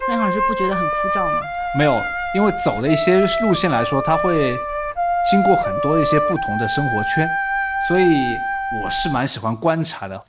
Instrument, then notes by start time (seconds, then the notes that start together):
flute
0.00 C5
0.71 D5
1.41 F5
2.85 E5
3.53 D5
4.95 F5
5.63 D5
6.34 G5